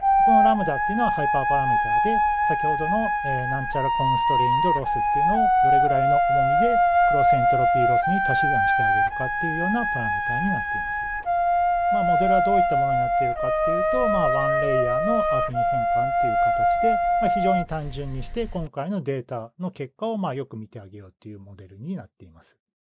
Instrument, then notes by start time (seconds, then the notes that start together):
flute
0.00 G5
0.54 G#5
3.72 A#5
4.84 G#5
5.35 F#5
5.88 F5
8.02 G5
9.09 G#5
11.24 F5
13.35 D#5
15.53 F5